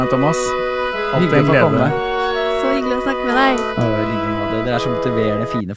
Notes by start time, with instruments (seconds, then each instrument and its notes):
0.00 bassoon B3, clarinet F#4, oboe B4, flute D#5
0.91 bassoon G#3, clarinet G#4, flute E5
1.86 bassoon A#3, clarinet F#4, oboe C#5, flute F#5
2.34 flute E5
2.80 bassoon B3, oboe B4, flute D#5
3.28 bassoon A3
3.74 bassoon G#3, clarinet E4, flute E5
4.68 bassoon E3, clarinet G#4, flute D#5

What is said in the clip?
Thomas. Alltid en glede. komme. Så hyggelig å snakke med deg. Å, i like måte. Dere er så motiverende, fine